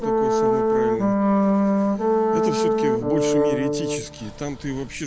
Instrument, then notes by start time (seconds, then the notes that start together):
bassoon
0.00 A3
0.98 G3
1.97 A3
3.00 D3